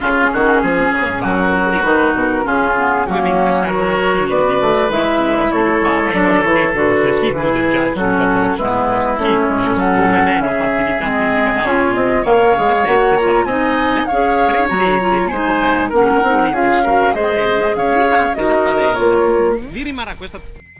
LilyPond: <<
  \new Staff \with { instrumentName = "flute" } { \time 4/4 \tempo 4 = 98 gis'2 ais'4 b'8 ais'8 | gis'4 fis'4 cis''4 d''4 | e''4 cis''4 d''8 cis''8 b'4~ | b'4 a'4 b'4 cis''4 |
fis''4 e''4 dis''4 cis''8 dis''8 | f''4 fis''8 ais''8 gis''4 f''4 | ais''4 gis''4 fis''4 f''4 | dis''4 f''4 dis''4 cis''4 | }
  \new Staff \with { instrumentName = "oboe" } { \time 4/4 f'8 fis'8 gis'4 fis'2 | f'4 cis'4 ais'4 b'4~ | b'4 a'2. | gis'4 fis'4 e'2 |
a'4 gis'2. | cis''2 dis''4 cis''4~ | cis''4 c''4 ais'4 gis'8 ais'8 | c''4 cis''4 ais'2 | }
  \new Staff \with { instrumentName = "clarinet" } { \time 4/4 cis'2. dis'4 | cis'8 b8 ais4 fis'2 | e'2 d'8 e'8 fis'4 | e'4 cis'4 b4 cis'4~ |
cis'2 c'4 f'4 | ais'8 gis'8 fis'8 f'8 dis'4 gis'4 | fis'8 f'8 dis'4 cis'8 dis'8 f'8 fis'8 | gis'2 fis'4 f'4 | }
  \new Staff \with { instrumentName = "bassoon" } { \time 4/4 cis8 dis8 f8 cis8 fis4 dis8 b,8 | cis4 fis2 b8 a8 | gis4 a8 gis8 fis8 e8 d4 | e4 fis4 gis4 a8 gis16 a16 |
fis4 cis4 gis4 cis'8 c'8 | ais8 gis8 ais4 c'4 cis'4 | fis4 gis4 ais8 c'8 cis'4 | gis4 cis'4 dis'4 ais4 | }
>>